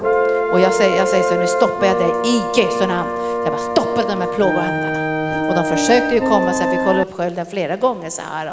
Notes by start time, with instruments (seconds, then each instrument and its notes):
0.00 tuba A3, trombone F4, horn C5, trumpet F5
0.47 horn A#4
0.88 horn C5
1.77 tuba A#3, horn A#4, trumpet D5
4.40 tuba D#3, trombone D#4, trumpet G5
5.31 tuba D#4
5.69 tuba D4
6.17 tuba C4, horn C5, trumpet A5